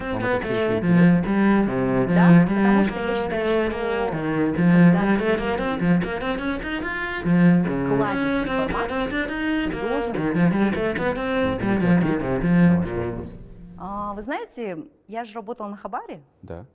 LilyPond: \new Staff \with { instrumentName = "cello" } { \time 4/4 \tempo 4 = 145 c'8 b8 a4 f4 g4 | c4 f4 g4 ais4 | a4 ais4 dis4 f4 | g8 a8 ais8 c'8 f8 ais8 c'8 cis'8 |
dis'8 f'4 f4 cis4 cis'8~ | cis'8 c'8 ais8 c'8 d'8 dis'4 ais8~ | ais8 dis8 f8 g8 a8 b8 c'4 | g8 f8 dis8 c8 f4 ais,4 | }